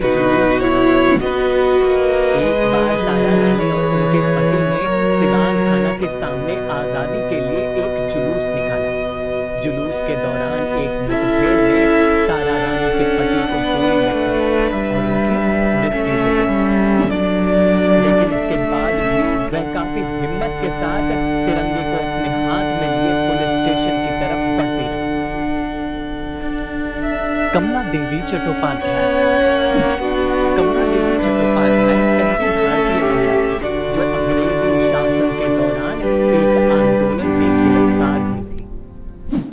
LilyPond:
<<
  \new Staff \with { instrumentName = "violin" } { \time 4/4 \tempo 4 = 50 b'8 cis''8 dis''2 cis''4~ | cis''4 dis''2.~ | dis''4~ dis''16 e''4 fis''4.~ fis''16~ | fis''16 e''2 d''4 e''8.~ |
e''16 fis''2.~ fis''8.~ | fis''2~ fis''8 e''8 fis''4~ | fis''2 e''2 | d''2 b'4 g'4 | }
  \new Staff \with { instrumentName = "violin" } { \time 4/4 fis'4 b'2. | ais'4 b'2.~ | b'4~ b'16 a'2 b'8.~ | b'4~ b'16 a'2~ a'8.~ |
a'1~ | a'1 | cis''4 fis'4 b'4 a'8 g'8 | fis'2 g'4 d'4 | }
  \new Staff \with { instrumentName = "viola" } { \time 4/4 dis'8 e'8 fis'4 gis'2 | fis'1~ | fis'4~ fis'16 e'4 d'4.~ d'16~ | d'4~ d'16 cis'4 d'4. cis'16~ |
cis'16 d'2.~ d'8.~ | d'1 | cis'4 d'2 cis'4 | d'2. b4 | }
  \new Staff \with { instrumentName = "cello" } { \time 4/4 b,4 b8 ais8 gis8 fis8 e4 | fis4 b,2.~ | b,16 b4 cis'4 d'8 cis'8 b8 a16~ | a16 g4 a8 g8 fis4 a8.~ |
a16 d2.~ d8.~ | d2 d'4. cis'8 | b8 ais8 b8 a8 g4 a4 | d2 g4 g,4 | }
>>